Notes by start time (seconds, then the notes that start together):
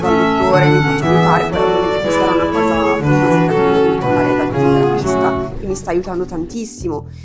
0.00 A3 C#4 A4 E5
0.51 D3 D4 F#5
0.76 C#4
1.01 E3 B3 G#4 E5
1.52 F#3 F#4 A4 D5
2.02 G#3 E4 B4
2.50 A3 A4 C#5
2.77 G#4
2.99 D3 D4 F#4 B4
3.27 E3
3.49 F#3 C#4 A4
4.01 B2 D4 B4
4.51 C#3 C#4 F4 G#4
4.79 B3
5.01 F#3 A3 C#4 F#4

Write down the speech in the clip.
dal dottore mi faccio aiutare poi ovviamente questa era una cosa fisica quindi ho dovuto andare dal fisioterapista che mi sta aiutando tantissimo